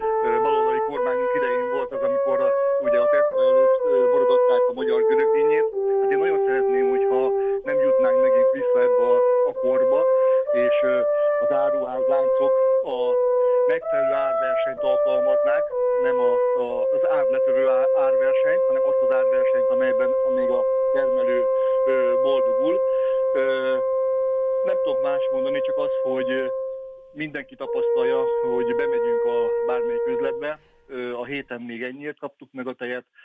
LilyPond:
\new Staff \with { instrumentName = "horn" } { \time 4/4 \tempo 4 = 63 a'4 b'4 cis''4 d''8 c''8 | b'4 a'4 g'2 | c''4 b'4 c''4 d''4~ | d''8 c''4 b'4 e''4 d''8~ |
d''8 b'4 c''2~ c''8~ | c''1~ | c''1~ | c''4 ais'2. | }